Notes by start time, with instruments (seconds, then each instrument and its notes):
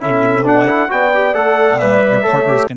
0.00 bassoon C#4, trombone E4, horn A4, trumpet E5
0.43 trombone D4, bassoon D4, trumpet F#5
0.66 trombone E4
0.89 bassoon B3, trombone F#4, horn D5, trumpet G5
1.14 trombone G4
1.33 bassoon A3, trombone A4, trumpet F#5
1.78 bassoon G3, trombone B4, trumpet E5
2.22 bassoon A3, trombone A4, horn C#5
2.48 trombone G4